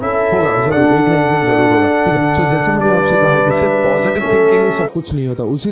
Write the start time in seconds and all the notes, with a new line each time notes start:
0.00 C#4 E4 A4 E5
0.70 D4 F#5
2.12 D3
2.79 G3 B4 D5
3.50 E5
4.18 A3 C#4 A4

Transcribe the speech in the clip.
होगा ज़रूर एक ना एक दिन ज़रूर होगा ठीक है? सो so, जैसे मैंने आपसे कहा कि सिर्फ़ पॉजिटिव थिंकिंग सब कुछ नहीं होता उसी